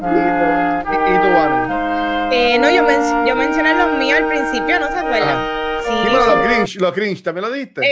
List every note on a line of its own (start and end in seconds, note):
0.00 0.83 F3
0.00 0.82 D4
0.00 0.84 G#4
0.00 0.84 F5
0.82 1.68 D#3
0.82 2.49 D#4
0.82 1.67 G4
0.82 1.68 G5
1.68 2.51 G#3
1.68 2.51 C5
1.68 3.34 F5
2.51 3.32 A#3
2.51 3.31 D4
2.51 4.99 A#4
3.31 4.99 D#3
3.31 4.98 D#4
3.31 5.84 G5
4.99 5.83 D#4
4.99 6.25 A#4
4.99 5.82 D#5
5.83 6.66 A#3
5.83 6.66 D5
5.83 6.66 F5
6.25 6.66 G#4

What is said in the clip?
bendito. Y, y tú, Vane. Eh, no, yo, men- yo mencioné los míos al principio, ¿no se acuerdan? Ajá. Sí. Dímelo, sí. los cringe, los cringe, ¿también lo diste?